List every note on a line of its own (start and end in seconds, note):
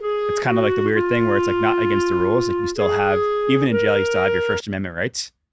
0.00 0.44 G#4
0.44 0.91 F#4
0.92 2.75 F4
2.75 3.68 G#4
3.69 4.60 A#4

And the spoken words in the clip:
it's kind of like the weird thing where it's like not against the rules. Like you still have, even in jail, you still have your First Amendment rights.